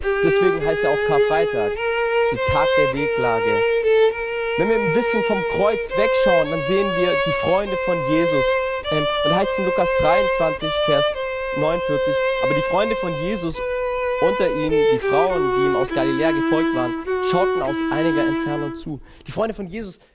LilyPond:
\new Staff \with { instrumentName = "violin" } { \time 4/4 \tempo 4 = 102 g'4 gis'2 ais'4 | c''4 ais'4. a'8 ais'4~ | ais'2 c''4 cis''4~ | cis''4 c''2 d''4 |
c''2 d''4 c''4~ | c''2. b'4~ | b'4 a'8 g'8 fis'4 e'4~ | e'4 fis'4 e'2 | }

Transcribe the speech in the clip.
Deswegen heißt er auch Karfreitag, also Tag der Weglage. Wenn wir ein bisschen vom Kreuz wegschauen, dann sehen wir die Freunde von Jesus. Ähm, und da heißt es in Lukas 23, Vers 49, aber die Freunde von Jesus unter ihnen, die Frauen, die ihm aus Galiläa gefolgt waren, schauten aus einiger Entfernung zu. Die Freunde von Jesus,